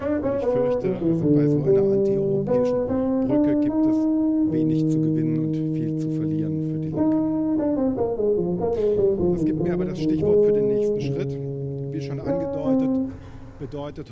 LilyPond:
\new Staff \with { instrumentName = "tuba" } { \time 4/4 \tempo 4 = 147 d'8 cis'8 b4 fis8 e8 d4 | g2 b4 c'4 | d'4 dis'2 dis4~ | dis1~ |
dis4 dis'4. d'8 c'8 ais8 | gis8 f8 ais8 gis8 g8 f8 dis8 f8 | fis8 dis8 gis2 cis4~ | cis2 cis'4 c'4 | }